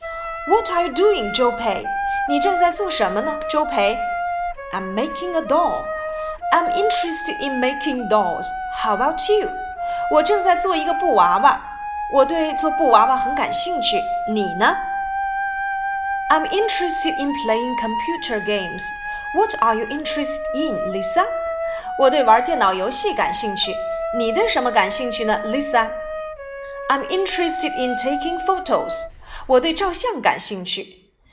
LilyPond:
\new Staff \with { instrumentName = "flute" } { \time 4/4 \tempo 4 = 66 e''4 f''4 g''8 f''8 dis''4 | f''4 cis''4 dis''4 f''8. gis''16~ | gis''8. fis''2 f''4 g''16~ | g''8. gis''4 g''4 f''4 g''16~ |
g''2. ais''4 | gis''2 dis''4 e''4 | fis''4 gis''4 e''4 dis''4~ | dis''4 cis''4 fis''4. e''8 | }